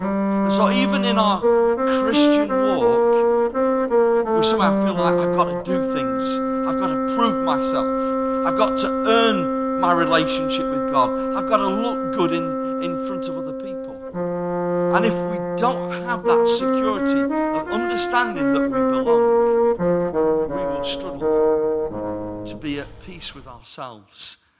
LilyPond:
\new Staff \with { instrumentName = "bassoon" } { \time 4/4 \tempo 4 = 85 g2 ais8 c'8 d'8 c'8 | ais4 c'8 ais8 a8 g8 f4 | c'1~ | c'1~ |
c'1 | f2. ais8 c'8 | cis'8 dis'8 f'4 cis'8 c'8 ais4 | f8 dis8 cis4 dis4 gis,4 | }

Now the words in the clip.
And so, even in our Christian walk, we somehow feel like I've got to do things. I've got to prove myself. I've got to earn my relationship with God. I've got to look good in, in front of other people. And if we don't have that security of understanding that we belong, we will struggle to be at peace with ourselves